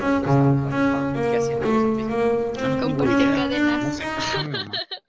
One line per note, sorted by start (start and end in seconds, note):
0.00 0.23 C#4
0.25 0.70 C#3
0.70 1.15 C#4
1.15 1.62 A#3
1.63 2.09 A3
2.09 2.55 A#3
2.55 3.02 C4
3.05 3.52 C#4
3.52 3.98 D4
3.99 4.42 D#4